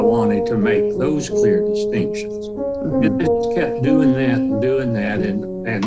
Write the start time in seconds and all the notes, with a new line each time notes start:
0.00 A#3
0.61 G#3
0.95 F#3
1.30 G#3
2.56 C#4
2.90 C4
3.23 A#3
3.84 C4
4.49 C#4
5.16 F#3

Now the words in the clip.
wanted to make those clear distinctions. hmm And I just kept doing that and doing that, and and